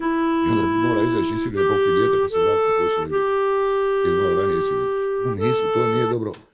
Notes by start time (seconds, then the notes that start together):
0.00 E4
1.53 G4
2.30 A4
3.09 G4
5.38 A4